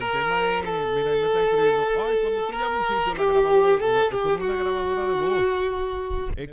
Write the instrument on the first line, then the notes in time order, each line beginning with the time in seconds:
violin
0.00 A#4
0.65 A4
2.51 A#4
3.18 G4
3.80 A4
4.11 G4
4.40 F#4